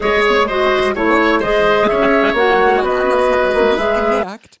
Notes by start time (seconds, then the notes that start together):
0.00 G#3 G#4 C#5 D#5
0.25 C#5
0.47 F#4 C5 D#5
0.94 A3 E4 C#5
1.39 G#3 G#4 C5 D#5
1.87 C#4 C#5 E5
2.33 A#3 F#4 F#5
2.82 B3 B4 D#5
3.53 A#3
3.77 G#3 G#4 E5